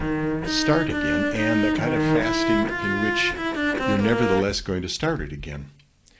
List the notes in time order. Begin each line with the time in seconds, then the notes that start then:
0.00 D#3
0.44 D#4
0.91 D4
1.36 D#4
1.78 D#3
2.22 E4
2.69 F4
3.36 E4
3.55 D4
3.78 C4
3.99 A#3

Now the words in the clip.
start again and a kind of fasting in which you're nevertheless going to start it again.